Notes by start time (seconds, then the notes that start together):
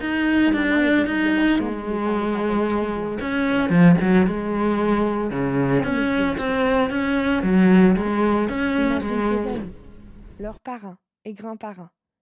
0.00 D#4
0.53 D4
1.06 D#4
1.59 G#3
3.21 C#4
3.69 F3
4.01 F#3
4.26 G#3
5.30 C#3
5.83 C#4
6.37 C4
6.90 C#4
7.42 F#3
7.96 G#3
8.48 C#4
9.01 G#3